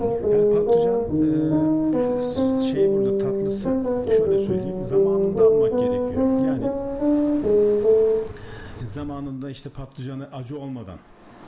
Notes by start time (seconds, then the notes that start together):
0.00 A#3
0.22 G#3
0.66 A#3
1.09 D#3
1.50 D#4
1.92 B3
2.35 C4
2.74 G3
3.64 C4
3.83 B3
4.07 A3
4.25 G3
4.48 F#3
4.91 G3
5.35 A3
5.71 B3
6.15 C4
6.61 C#4
6.99 D4
7.42 G#3
7.82 A3